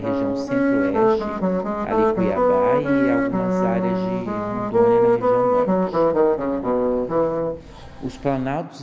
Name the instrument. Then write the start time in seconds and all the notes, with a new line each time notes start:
bassoon
0.00 C#3
0.46 C#4
0.92 A3
1.19 G#3
1.40 F#3
1.63 G#3
1.89 A3
2.16 F#3
2.34 B3
2.83 C#4
3.32 F#3
4.25 G#3
4.72 A#3
5.19 B3
5.66 F#3
5.92 E3
6.13 D#3
6.36 C#3
6.61 B2
7.08 E3